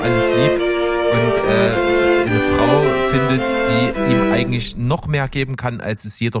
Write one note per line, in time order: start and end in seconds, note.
0.00 0.56 A3
0.00 1.12 F4
0.00 0.57 C5
0.00 0.28 F5
0.28 0.56 D#5
0.57 1.13 A#3
0.57 1.69 A#4
0.57 1.43 D5
1.12 1.43 A3
1.12 1.68 G4
1.43 1.71 G3
1.43 1.70 D#5
1.70 2.27 A3
1.70 2.27 F4
1.70 2.27 C5
1.70 2.26 F5
2.26 2.82 B3
2.26 2.82 D4
2.26 3.37 G4
2.26 2.54 G5
2.55 2.82 D5
2.82 3.94 C4
2.82 3.10 C4
2.82 3.37 E5
3.11 3.35 B3
3.35 3.91 A3
3.35 3.93 C5
3.35 3.93 F5
3.93 4.51 G3
3.93 4.51 E4
3.93 4.49 B4
3.93 4.50 E5